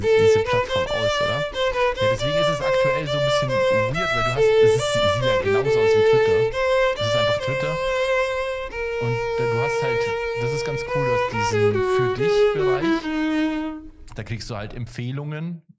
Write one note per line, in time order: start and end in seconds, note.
0.02 0.44 A4
0.44 0.66 B4
0.68 0.87 C5
0.87 1.52 D5
1.54 1.73 C5
1.73 1.94 B4
1.95 2.17 C5
2.19 2.59 D5
2.59 3.03 C5
3.06 3.48 D5
3.48 3.91 C5
3.94 4.36 E5
4.36 4.78 A4
4.78 5.21 D5
5.21 5.42 C5
5.43 5.64 G4
5.64 6.51 A4
6.52 6.95 C5
6.96 7.39 D5
7.39 8.69 C5
8.70 10.87 A#4
10.87 11.30 B4
11.32 11.52 A#4
11.52 11.74 G#4
11.74 12.17 F#4
12.18 12.58 G#4
12.58 12.80 F#4
12.80 13.01 E4
13.01 13.88 D#4